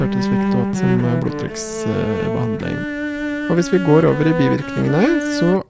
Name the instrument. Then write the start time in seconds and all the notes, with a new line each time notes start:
cello
0.00 G3
0.74 F#3
1.01 E3
1.27 D3
1.48 A3
2.61 D4
3.57 C#4
4.09 B3
4.60 C#4
4.85 D4